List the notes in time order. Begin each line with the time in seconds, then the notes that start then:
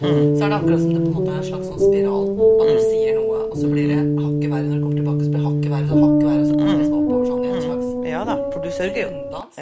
0.01 D3
0.60 E3
1.15 F#3
1.78 G3
2.36 A3
3.53 D3
5.91 D4
7.06 B3
8.26 C#4